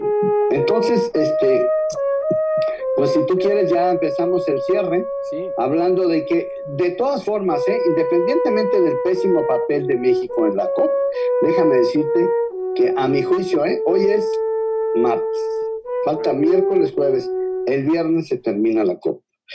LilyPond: \new Staff \with { instrumentName = "horn" } { \time 4/4 \tempo 4 = 108 gis'4 ais'4 dis''4. cis''8 | dis''4 c''4 cis''2~ | cis''1~ | cis''4. b'2~ b'8~ |
b'8 ais'4 fis'4 b'8 cis''4 | b'4. ais'4 fis'4.~ | fis'8 a'2.~ a'8~ | a'8 b'8 a'8 g'4 fis'4. | }